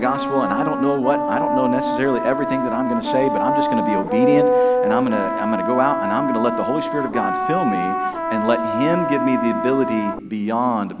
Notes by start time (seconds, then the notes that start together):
0.00 C#4
1.01 D4
2.02 E4
3.03 D4
4.07 B3
5.08 E4
7.14 F#4
8.14 E4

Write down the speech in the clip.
gospel. And I don't know what, I don't know necessarily everything that I'm going to say, but I'm just going to be obedient. And I'm going to, I'm going to go out and I'm going to let the Holy Spirit of God fill me and let Him give me the ability beyond